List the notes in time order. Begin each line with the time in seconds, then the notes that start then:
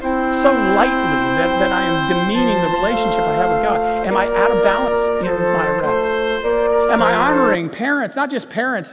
0.00 C4 E4 C5 G5
2.33 F3 F4 A5
2.89 A3 F5
4.06 A#3 A#4 D5
5.22 F3 A4 C5
5.82 A3 C5
6.42 A#3 D5
6.71 A#4
6.97 F3 C5
7.26 D#4 A4